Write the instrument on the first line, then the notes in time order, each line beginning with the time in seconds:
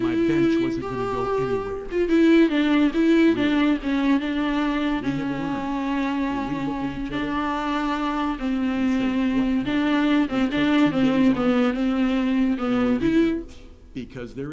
viola
0.00 E4
0.81 G4
1.91 F4
2.08 E4
2.49 D4
2.94 E4
3.36 D4
3.82 C#4
4.20 D4
5.02 C#4
7.11 D4
8.39 C4
9.65 D4
10.29 C4
10.51 D4
10.91 C4
11.35 B3
11.73 C4
12.58 B3
13.01 E4